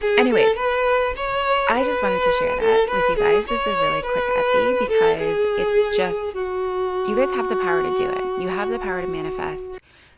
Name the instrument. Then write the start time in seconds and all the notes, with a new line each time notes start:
violin
0.01 G#4
0.30 A4
0.56 B4
1.16 C#5
1.76 B4
2.59 A4
2.87 B4
3.16 G#4
3.47 C#5
4.02 B4
4.88 A4
5.18 G#4
6.33 F#4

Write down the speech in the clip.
anyways, I just wanted to share that with you guys. This is a really quick epi because it's just, you guys have the power to do it. You have the power to manifest